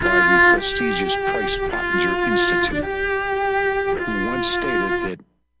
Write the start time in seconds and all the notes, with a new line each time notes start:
0.02 F4
0.56 G4
1.70 F4
2.70 D4
2.82 G4
3.98 F4